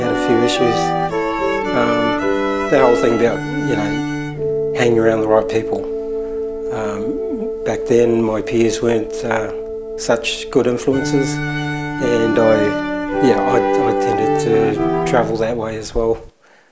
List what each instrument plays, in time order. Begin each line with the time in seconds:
0.00 tuba B3, clarinet D4, flute F#4, violin D5
0.54 tuba E3, clarinet B3, flute G4
1.09 tuba A3, clarinet E4, flute A4, violin C#5
1.39 tuba G3
1.61 tuba F#3, clarinet D4, violin D5
2.19 tuba G3, flute B4, violin E5
2.72 tuba A3, clarinet C#4, flute A4
3.25 tuba D3, clarinet D4, violin F#5
4.35 tuba A3, clarinet C#4, violin E5
10.90 tuba D3, clarinet D4, violin F#5
11.98 tuba F#3, violin D5
13.08 tuba G3, flute G4, violin B4
14.17 tuba D3, violin A4
14.44 clarinet C4, flute F#4
14.74 tuba E3, clarinet B3, flute E4, violin G4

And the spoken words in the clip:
had a few issues. Um, that whole thing about you know hanging around the right people. Um, back then, my peers weren't uh, such good influences, and I, yeah, I, I tended to travel that way as well,